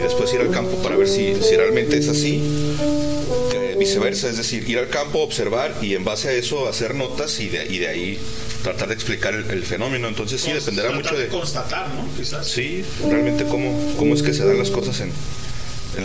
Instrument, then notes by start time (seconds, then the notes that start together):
tuba
0.00 B3
0.46 F#3
0.93 G3
1.40 A3
1.84 D3
2.78 D4
3.28 B3
3.73 G3
4.16 A3
13.02 D4
13.97 D3
14.41 G3